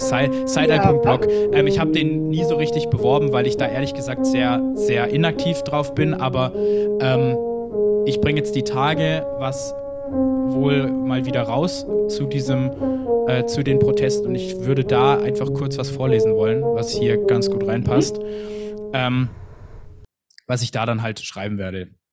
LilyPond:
\new Staff \with { instrumentName = "tuba" } { \time 4/4 \tempo 4 = 101 c'4. ais8 gis8 g8 dis4 | ais4 gis4 cis'4 c'4 | gis4 cis'4 fis4 gis4 | ais4 gis2 cis'4~ |
cis'4 c'2 cis'4 | gis4 cis'8 c'8 ais4 gis4 | fis4 gis4 cis4 a4 | ais8 gis8 g4 gis2 | }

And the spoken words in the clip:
Side-Eye.blog. Ja. Ähm, ich habe den nie so richtig beworben, weil ich da ehrlich gesagt sehr, sehr inaktiv drauf bin. Aber ähm, ich bringe jetzt die Tage was wohl mal wieder raus zu diesem äh, zu den Protesten und ich würde da einfach kurz was vorlesen wollen, was hier ganz gut reinpasst. Mhm. Ähm, was ich da dann halt schreiben werde.